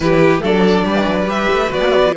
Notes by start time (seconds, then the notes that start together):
0.00 E3 E4 G4 B4
0.42 F#3 D4 A4 D5
0.84 G3 B4
1.06 F#3
1.25 G3 G4 E5
1.50 A3
1.69 B3 F#4 D5